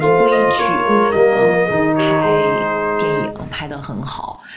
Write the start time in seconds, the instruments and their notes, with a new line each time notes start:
0.00 tuba A3, trombone F4, horn C5, trumpet F5
0.31 trumpet D#5
0.56 tuba A#3, horn A#4, trumpet C#5
0.85 tuba G#3
1.12 tuba G3, trombone A#3, trumpet D#5
1.40 tuba F3
1.65 tuba D#3, trombone D#4, horn G#4
1.95 horn G4, trumpet C#5
2.20 tuba G#3, horn G#4, trumpet C5